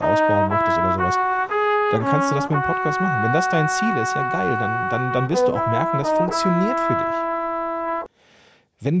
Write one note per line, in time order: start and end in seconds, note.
0.01 0.50 D#4
0.50 0.99 E4
0.99 1.49 F#4
1.50 2.00 G#4
2.00 2.51 C#4
2.53 5.30 F#4
5.32 5.54 B3
5.54 6.03 E4
6.03 6.28 D#4
6.29 8.06 E4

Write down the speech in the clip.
ausbauen möchtest oder sowas, dann kannst du das mit dem Podcast machen. Wenn das dein Ziel ist, ja geil, dann, dann, dann wirst du auch merken, das funktioniert für dich. Wenn